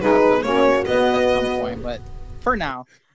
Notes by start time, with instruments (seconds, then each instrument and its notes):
0.00 double bass G#3, saxophone D#4, horn G#4, violin B4
0.42 double bass A#3, saxophone C#4, horn F#4, violin C#5
0.85 double bass B3, saxophone B3, violin D#5